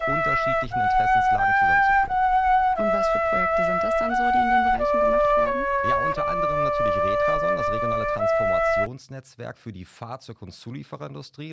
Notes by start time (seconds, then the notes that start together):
0.00 E5
0.70 F#5
1.37 G5
2.07 F#5
2.75 E5
4.09 F#5
4.77 D5
5.45 C#5
6.15 D5
8.18 E5